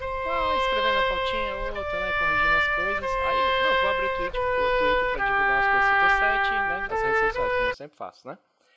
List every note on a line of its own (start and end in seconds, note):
0.00 1.71 C5
1.75 3.01 D5
3.01 4.30 C5
4.33 5.17 B4
5.17 6.89 G4
6.90 7.32 A4
7.34 7.74 B4